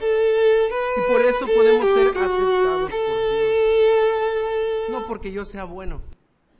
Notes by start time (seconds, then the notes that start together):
0.00 A4
0.70 B4
1.46 A4
1.81 G4
2.15 F#4
2.91 A4